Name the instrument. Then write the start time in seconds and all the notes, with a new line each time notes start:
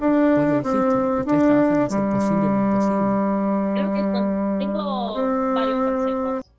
bassoon
0.00 D4
0.63 C4
1.25 D4
1.89 G3
5.13 C4